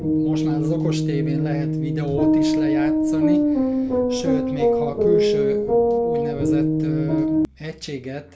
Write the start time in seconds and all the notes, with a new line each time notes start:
0.00 D#3
2.17 D#4
3.21 D4
3.54 C4
3.90 B3
4.24 C4
4.58 A#3
4.96 G#3
5.67 A#3
6.39 D#3
7.08 D#4